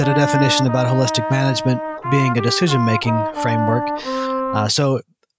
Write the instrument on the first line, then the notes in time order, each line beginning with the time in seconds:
trombone
0.01 D4
0.67 D#4
2.03 F4
2.37 G4
2.68 F4
3.05 D#4
3.34 D4
4.01 C4